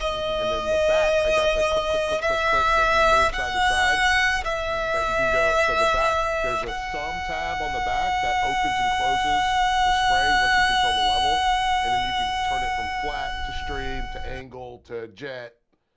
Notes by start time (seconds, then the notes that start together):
0.00 D#5
2.21 E5
3.32 F#5
4.44 E5
6.67 F#5